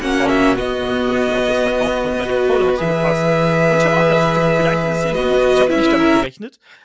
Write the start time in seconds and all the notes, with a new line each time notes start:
0.00 A#3 C#4 F#4 F#5
0.28 E5
0.56 B3 D#5
2.21 F#4 B4
2.77 E3 G#4 E5
5.13 B3 F#4 D#5
5.68 C#4 E4 E5
5.97 A#4